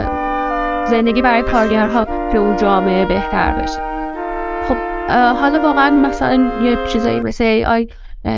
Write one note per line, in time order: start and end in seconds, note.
0.00 1.01 B3
0.00 1.03 D4
0.00 1.04 D5
0.00 0.49 G5
0.49 1.01 F5
1.01 2.04 C4
1.01 2.07 G4
1.01 2.06 C5
1.01 2.04 D#5
2.04 3.09 D4
2.04 3.10 F4
2.04 4.12 A#4
2.04 3.07 F5
3.09 5.16 D#4
3.09 4.13 D#4
3.09 4.14 G5
4.13 5.68 F4
4.13 5.17 A4
4.13 7.22 F5
5.16 6.19 D4
5.16 6.21 A#4
5.69 6.18 G4
6.18 7.22 C4
6.18 7.22 G#4
6.18 7.22 C5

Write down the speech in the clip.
زندگی برای کارگرها به اون جامعه بهتر بشه. خب حالا واقعا مثلا یه چیزایی مثل ای آی